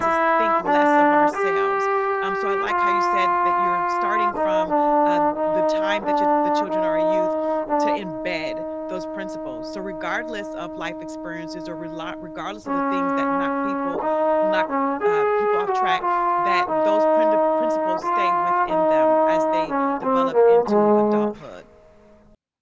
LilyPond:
\new Staff \with { instrumentName = "trombone" } { \time 4/4 \tempo 4 = 90 e'4 d'4 g'2 | f'2~ f'8 dis'8 d'4 | dis'4 d'4 dis'4. d'8 | dis'1~ |
dis'2. cis'4~ | cis'4 dis'4 cis'8 gis'4 fis'8 | f'4 dis'2 f'4 | dis'4. cis'8 c'8 ais8 gis4 | }